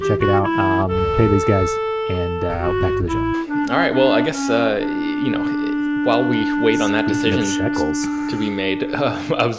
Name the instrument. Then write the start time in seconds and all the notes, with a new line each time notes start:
clarinet
0.00 G4
0.19 F#4
0.41 E4
0.86 A4
2.59 F#4
3.05 E4
3.46 D4
3.67 C#4
3.89 D4
4.30 C#4
4.78 D4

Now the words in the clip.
check it out. Um, hey, these guys and uh, back to the show. All right. Well, I guess uh, you know while we wait on that Speaking decision to be made, uh, I was